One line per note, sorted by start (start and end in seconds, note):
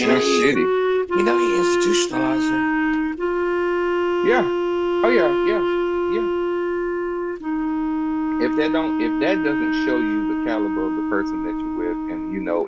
0.00 0.51 G#4
0.51 1.04 F#4
1.08 2.09 F4
2.09 3.14 D#4
3.17 7.38 F4
7.40 12.61 D#4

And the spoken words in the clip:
you know he, shitty. You know he institutionalized her. Yeah. Oh yeah. Yeah. Yeah if that don't if that doesn't show you the caliber of the person that you're with and you know